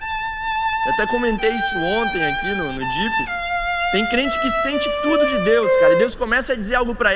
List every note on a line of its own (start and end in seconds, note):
0.00 1.38 A5
1.38 2.78 G5
2.80 3.26 A5
3.26 4.20 F5
4.23 4.70 E5
4.70 5.62 D5
5.62 6.09 C5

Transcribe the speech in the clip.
Eu até comentei isso ontem aqui no, no DIP. Tem crente que sente tudo de Deus, cara, e Deus começa a dizer algo para